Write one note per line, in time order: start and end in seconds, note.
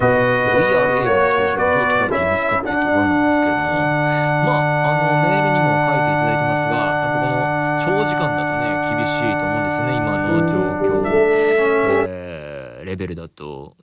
0.00 0.52 B2
0.00 2.10 F#4
0.00 1.04 B4
0.00 1.04 D#5
0.53 1.05 B3
1.04 1.56 A#3
1.04 1.57 C#5
1.04 1.58 C#5
1.56 2.08 B3
1.56 2.08 B4
1.56 2.10 D5
2.08 2.64 C#4
2.08 2.62 E4
2.08 11.82 A4
2.08 2.64 E5
2.63 11.57 D4
2.63 3.66 D4
2.63 11.03 F#5
3.66 10.24 D3
10.27 10.52 E3
10.52 10.79 F#3
10.79 11.06 G3
11.03 12.06 A3
11.03 12.06 E5
11.57 12.06 C#4
11.86 12.06 G4